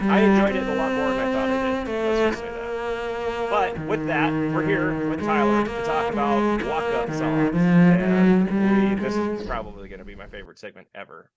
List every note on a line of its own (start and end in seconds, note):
0.00 0.47 G3
0.48 1.86 C4
1.86 2.33 A3
2.34 3.75 A#3
3.76 5.18 D#3
5.20 5.66 G#3
5.66 6.12 A#3
6.12 6.59 G#3
6.61 7.07 A#3
7.07 7.53 D#3
7.53 7.99 F3
7.99 8.46 F#3
8.50 8.97 G3
8.98 9.46 G#3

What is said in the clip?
I enjoyed it a lot more than I thought I did. Let's just say that. But with that, we're here with Tyler to talk about walk up songs. And we this is probably going to be my favorite segment ever.